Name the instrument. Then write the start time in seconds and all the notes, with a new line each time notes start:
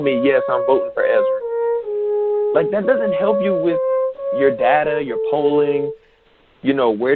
horn
0.00 C#5
0.95 C5
1.40 A#4
1.83 G#4
2.80 C#5
3.68 C5
4.15 C#5
4.57 C5
4.82 A#4
5.06 A4